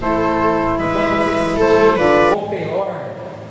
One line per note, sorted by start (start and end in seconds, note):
0.01 0.78 A3
0.01 1.96 E4
0.01 0.79 A4
0.01 0.78 C5
0.78 1.57 G#3
0.78 1.56 B4
0.78 1.57 E5
1.56 1.98 A3
1.56 1.95 A4
1.56 1.97 C5
1.95 2.34 D3
1.95 2.34 F4
1.95 2.34 B4
1.95 2.34 D5